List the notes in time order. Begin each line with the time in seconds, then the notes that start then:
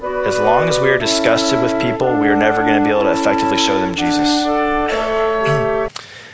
0.00 B3 F#4 B4 D5
0.99 C#4 E4 A4 E5
1.98 D4 F#5
2.92 C#4 E4 A5
3.95 D4 F#5
4.43 A4 D5
4.89 A3 C#5 E5
5.40 G4